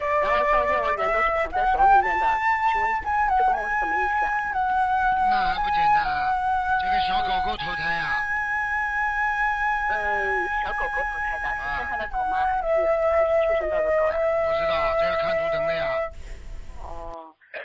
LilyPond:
\new Staff \with { instrumentName = "flute" } { \time 4/4 \tempo 4 = 119 d''2 e''4 fis''8 g''8 | a''2 gis''8 fis''8 gis''4~ | gis''4 fis''2 gis''4 | fis''2. gis''4~ |
gis''1~ | gis''1 | fis''4 e''2 dis''4 | e''1 | }